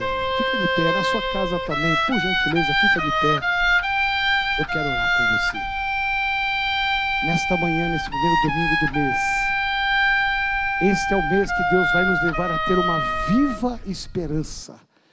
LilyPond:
\new Staff \with { instrumentName = "oboe" } { \time 4/4 \tempo 4 = 141 c''1 | e''4 fis''4 g''4 dis''4 | f''4 g''2 f''4~ | f''4 g''2.~ |
g''2. ais''4 | gis''4 g''2.~ | g''2. f''4~ | f''4 dis''2. | }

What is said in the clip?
anda. Fica de pé, na sua casa também, por gentileza, fica de pé. Eu quero orar com você. Nesta manhã, nesse primeiro domingo do mês, este é o mês que Deus vai nos levar a ter uma viva esperança.